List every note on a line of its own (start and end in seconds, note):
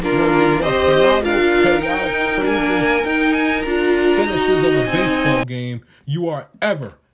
0.00 0.60 A#3
0.00 0.63 D4
0.00 0.61 F4
0.00 0.61 A#4
0.60 1.21 C4
0.60 1.21 G4
0.60 1.22 C5
0.60 1.22 D#5
1.21 1.81 D4
1.21 1.81 F4
1.21 4.26 A#4
1.21 1.81 F5
1.81 2.41 D#4
1.81 2.40 D#4
1.81 2.42 G5
2.40 3.03 A#3
2.40 3.00 D4
2.40 3.05 G#5
3.03 3.64 D#4
3.03 3.66 D#4
3.03 3.32 G5
3.32 3.61 G#5
3.61 4.25 D4
3.61 4.26 F4
3.61 4.83 A#5
4.25 4.86 D#4
4.25 4.86 F#4
4.25 5.43 D#5
4.85 5.43 C4
4.85 5.43 D#4
4.85 5.43 G#5